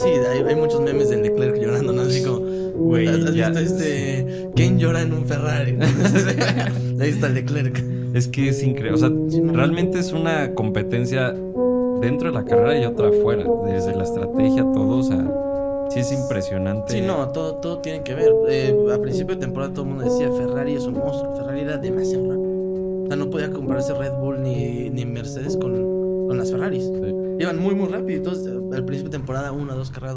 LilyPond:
\new Staff \with { instrumentName = "tuba" } { \time 4/4 \tempo 4 = 66 b8 ais8 gis4 fis4 e4 | fis4 b,2.~ | b,4~ b,16 cis8 dis8 e8 fis4~ fis16~ | fis8. b4 ais8 gis8 ais4 c'16~ |
c'8. cis'2.~ cis'16 | a8 gis8 fis4 b4 cis'4 | fis2 cis'4 cis4 | fis1 | }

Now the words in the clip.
Sí, hay, hay muchos memes del Leclerc llorando, ¿no? Así como... güey, ¿Has, has ya- visto este... ¿Quién llora en un Ferrari? Ahí está el Leclerc. es que es increíble. O sea, Sí, no. realmente es una competencia dentro de la carrera y otra afuera. Desde la estrategia, todo. O sea, sí es impresionante. Sí, no, todo, todo tiene que ver. Eh, a principio de temporada todo el mundo decía, Ferrari es un monstruo. Ferrari era demasiado rápido. O sea, no podía compararse Red Bull ni, ni Mercedes con, con las Ferraris. Sí. Iban muy, muy rápido. Entonces, eh, al principio de temporada, una, dos carreras.